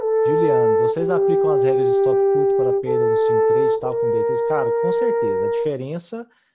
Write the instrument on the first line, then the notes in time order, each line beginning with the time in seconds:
horn
0.00 A4
0.97 G4
2.84 A4
3.82 A#4